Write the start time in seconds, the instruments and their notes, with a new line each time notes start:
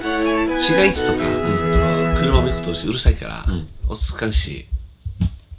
0.00 cello A3, viola E4, violin C#5 F#5
0.25 violin G#5
0.36 violin A5
0.47 cello B3, violin B4 G#5
0.70 viola C#4
0.95 cello B2, viola D#4, violin A4 F#5
1.18 violin G#4 E5
1.41 cello E3, viola B3